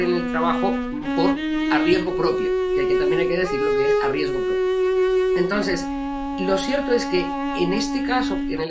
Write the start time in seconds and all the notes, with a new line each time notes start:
0.00 B3
1.04 C#4
1.36 D#4
2.07 F#4
3.44 G#4
4.13 F#4
5.52 C#4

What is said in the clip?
en el trabajo por a riesgo propio, que, que también hay que decir lo que es a riesgo propio. Entonces, lo cierto es que en este caso, en el